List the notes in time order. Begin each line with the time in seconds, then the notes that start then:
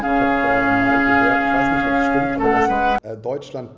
0.00 C#3 C#4 G#4 F5
1.80 C#4
2.38 A3 A4 F#5
2.68 G#3 B4